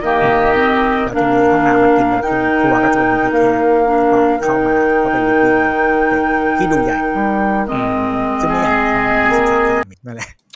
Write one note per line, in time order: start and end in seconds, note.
0.00 1.09 D#3
0.00 0.55 A#3
0.00 1.10 G4
0.00 1.09 D#5
0.55 1.09 C4
1.10 2.21 A#3
1.10 2.21 D4
1.10 8.47 A#4
1.10 2.21 F5
2.21 3.30 D#4
2.21 3.85 D#4
2.21 3.30 G5
3.30 4.39 A#3
3.30 4.40 F5
3.85 4.39 D4
4.39 7.12 D#3
4.39 7.66 D#4
4.39 7.67 G5
7.14 7.67 G3
7.67 9.29 G#3
7.67 9.83 C4
7.67 9.83 D#5
8.48 9.83 G#4
9.29 9.83 A#3